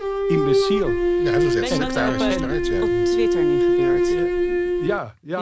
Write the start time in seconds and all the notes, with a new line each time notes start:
0.00 G4
0.84 F4
1.67 C4
2.50 F4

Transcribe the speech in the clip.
imbeciel. Ja, dat is echt sectarische strijd. Ja. Op Twitter nu gebeurt. Uh, ja, ja.